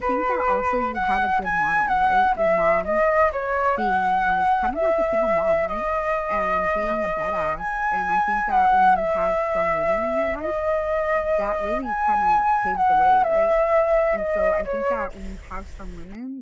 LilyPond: \new Staff \with { instrumentName = "flute" } { \time 4/4 \tempo 4 = 127 b'2 fis''4 gis''4 | fis''4 e''4 dis''4 cis''4 | fis''2 e''2 | dis''1 |
gis''2 fis''4 e''4~ | e''2 dis''2~ | dis''4 gis''2 fis''4 | e''2 dis''4 cis''4 | }